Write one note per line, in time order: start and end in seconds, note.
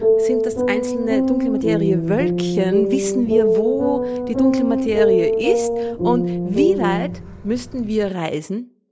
0.00 0.55 A3
0.56 1.09 B3
1.09 1.62 C4
1.62 2.17 E3
2.18 2.70 F3
2.70 3.24 G3
3.29 3.79 A3
3.79 4.33 B3
4.34 4.88 C4
4.94 5.43 A3
5.43 5.97 A#3
5.99 6.54 F3
6.54 6.79 G3
6.79 7.07 F3